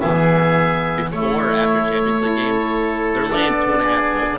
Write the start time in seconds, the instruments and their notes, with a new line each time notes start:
0.00 double bass E3, saxophone B3, oboe G#4 E5
1.11 double bass A3, saxophone A3, oboe E4 C#5
2.20 saxophone E4, oboe A4
3.30 double bass B3, saxophone D4, oboe D5
3.83 oboe G#4